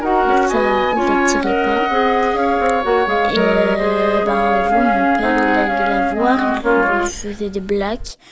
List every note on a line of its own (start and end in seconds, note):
0.00 0.26 D#4
0.00 0.94 F#4
0.00 0.47 A#4
0.00 0.48 F#5
0.27 0.51 C#4
0.48 0.96 B3
0.48 0.95 D#5
0.48 1.42 G#5
0.94 1.89 C#4
0.94 1.41 F4
0.94 1.42 C#5
1.42 1.90 A#4
1.42 2.40 D#5
1.42 2.35 F#5
1.89 2.33 C4
1.89 2.82 G#4
2.33 2.57 C#4
2.33 2.82 F5
2.40 3.78 C#5
2.60 2.83 C4
2.82 3.06 A#3
2.82 3.05 F#4
2.82 3.07 F#5
3.06 3.30 G#3
3.06 3.29 G#4
3.06 3.32 F5
3.33 3.79 F#3
3.33 3.78 A#4
3.33 4.26 D#5
3.78 4.23 G#3
3.78 4.73 G#4
3.78 4.25 C5
4.23 4.70 C#3
4.23 4.69 C#5
4.23 5.20 F5
4.69 5.18 C#4
4.69 5.19 C#4
4.69 6.35 G#4
5.19 5.67 C4
5.19 5.67 D#4
5.19 5.67 F#5
5.67 6.14 C#4
5.67 6.14 F5
6.14 6.62 G#3
6.14 6.61 C4
6.14 6.61 D#5
6.36 6.60 F#4
6.61 6.84 A#3
6.61 6.85 C#4
6.61 7.11 F4
6.61 7.09 C#5
6.84 7.08 G#3
6.84 7.10 F4